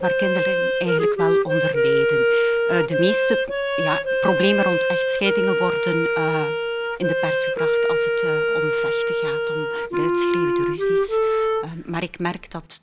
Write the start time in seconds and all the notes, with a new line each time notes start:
0.00 C5
0.86 A#4
0.98 G#4
1.15 G4
1.46 C5
1.73 A#4
2.89 C5
3.48 C#5
4.05 C5
5.23 A#4
7.00 C5
7.56 A#4
9.90 F4
10.77 G4
11.07 A4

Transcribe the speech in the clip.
waar kinderen eigenlijk wel onder lijden. Eh, de meeste ja, problemen rond echtscheidingen worden eh, in de pers gebracht als het eh, om vechten gaat, om luidschreeuwende ruzies. Maar ik merk dat,